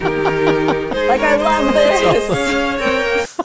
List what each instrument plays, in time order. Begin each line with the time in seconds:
0.00 cello D#3, viola D#4, violin G4 A#4
0.91 cello G#3, violin G#4 C5
1.16 violin A#4 C#5
1.37 viola G#4, violin C5 D#5
2.31 cello C#4, violin C#5 F5
2.79 cello C4, viola A#4, violin G5
3.01 cello A#3